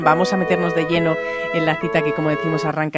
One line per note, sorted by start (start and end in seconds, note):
0.00 0.43 B3
0.00 0.89 F#4
0.00 1.79 B4
0.00 0.90 D#5
0.43 0.89 A3
0.89 1.81 G#3
0.89 2.71 E4
0.89 1.81 E5
1.79 2.72 A3
1.79 2.25 A4
1.79 2.72 C#5
2.27 2.72 G#4